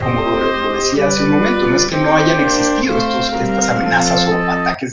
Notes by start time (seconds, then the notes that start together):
0.00 C4 G4 C5 D#5
0.94 G3 B4 D5
1.42 F4
1.90 C4 D#4 G4 C5
2.37 A#3 D4
2.84 A3 C4 C5 F5
3.32 G3 A#4
3.81 F3 A4
4.29 D#5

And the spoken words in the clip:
como lo, decía hace un momento, no es que no hayan existido estos, estas amenazas o ataques